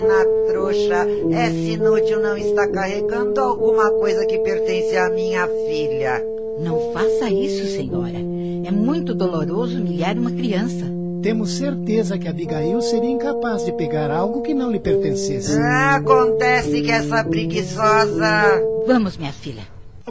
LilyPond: \new Staff \with { instrumentName = "tuba" } { \time 4/4 \tempo 4 = 101 a4 gis4 e4 a4 | gis8 fis8 gis4 a2~ | a2.~ a16 ais8 a16~ | a16 g4 f2~ f8.~ |
f1~ | f4 ais2.~ | ais4 g4 d4 a4 | d4 e8 fis8 gis8 e8 a4 | }